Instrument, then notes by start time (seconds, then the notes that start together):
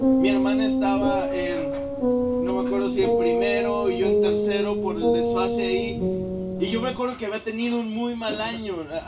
tuba
0.00 C4
1.02 C#4
2.00 B3
3.01 A#3
4.00 G#3
5.00 A#3
5.99 F#3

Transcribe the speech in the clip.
mi hermana estaba en, no me acuerdo si en primero y yo en tercero por el desfase ahí. Y yo me acuerdo que había tenido un muy mal año.